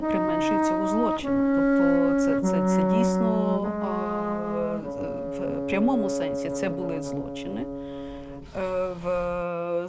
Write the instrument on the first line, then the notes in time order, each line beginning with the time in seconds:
bassoon
0.00 D#4
1.22 C#4
2.42 F#3
3.61 G#3
4.81 C#3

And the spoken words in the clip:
применшує цього злочину. Тобто, це, це, це дійсно в прямому сенсі це були злочини. Е, В,